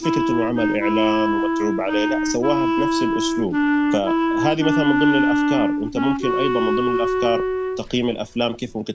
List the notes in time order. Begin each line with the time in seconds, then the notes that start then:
0.00 E4
0.52 D#4
0.78 E4
1.84 D#4
2.39 E4
3.48 D4
4.02 E4
4.57 D4
5.91 C#4
6.19 F#4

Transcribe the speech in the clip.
فكرة إنه عمل إعلان ومتعوب عليه لا سواها بنفس الأسلوب. فهذه مثلا من ضمن الأفكار. أنت ممكن أيضا من ضمن الأفكار تقييم الأفلام كيف ممكن